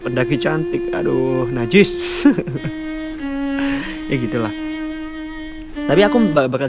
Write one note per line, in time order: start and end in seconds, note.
0.01 2.55 F4
2.55 3.19 D#4
3.19 3.81 C#4
3.81 5.72 D#4
5.75 6.39 D4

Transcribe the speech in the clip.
pendaki cantik. Aduh najis. Ya gitulah. Tapi aku bakal